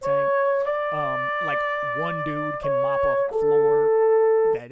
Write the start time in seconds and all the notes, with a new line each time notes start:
0.01 C#5
0.65 D5
2.63 C#5
3.31 A4